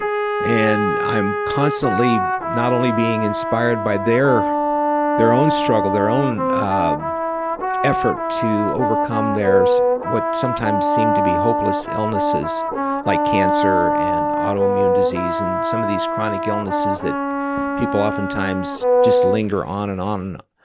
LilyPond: \new Staff \with { instrumentName = "trombone" } { \time 4/4 \tempo 4 = 99 gis'2. fis'4 | e'2. d'4~ | d'2~ d'8 c'8 d'8 e'8~ | e'8 fis'4 e'4 d'8 cis'8 b8~ |
b8 e'4 d'2 e'8 | d'8 e'8 cis'8 d'2~ d'8 | b4 e'2~ e'8 d'8 | cis'2. b4 | }